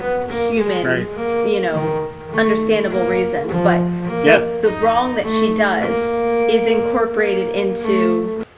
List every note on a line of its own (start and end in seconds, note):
0.00 0.29 B3
0.30 0.59 A#3
0.59 1.17 G#3
1.17 1.75 A#3
1.75 2.33 D#3
2.33 2.91 A3
2.92 3.50 A#3
3.52 4.08 F3
4.08 4.65 A#3
4.65 5.23 D#4
5.23 5.82 A3
5.84 7.84 A#3
7.84 8.42 A3